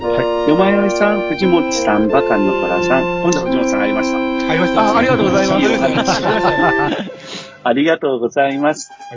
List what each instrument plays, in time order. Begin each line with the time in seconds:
0.00 tuba A#3, clarinet F4, horn D5, oboe A#5
0.69 oboe G5
1.38 tuba C4, clarinet E4, horn C5
1.74 tuba A#3
2.07 tuba A3, clarinet F4, oboe A5
2.43 tuba G3
2.79 tuba F3
3.44 tuba C4, clarinet E4, oboe G5
6.19 clarinet F4, tuba F4, oboe A5
6.54 tuba E4, clarinet G4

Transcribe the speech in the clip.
はい。よまよいさん、藤本さん、バカンの虎さん、今度は藤本さん入りました。入りました。あありがとうございますありがとうございます。